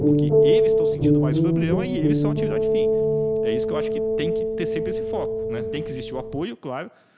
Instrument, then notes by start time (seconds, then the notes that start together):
tuba
0.00 D3
0.29 A3
1.01 D3
1.31 E3
1.70 F#3
2.01 D3
2.35 A3